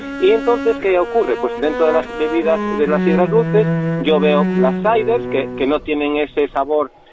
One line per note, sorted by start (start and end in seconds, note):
0.00 0.81 C#4
0.83 1.63 A#3
1.63 2.03 B3
2.04 2.41 A#3
2.41 2.82 G#3
2.86 3.24 F#3
3.24 4.05 E3
4.05 4.86 F#3
4.87 5.68 B2